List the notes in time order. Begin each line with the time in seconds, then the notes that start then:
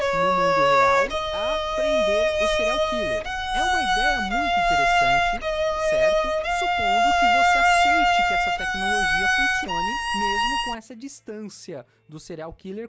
0.00 C#5
1.10 D#5
3.24 F#5
4.30 F5
5.41 D#5
6.43 F5
8.58 F#5
9.68 A#5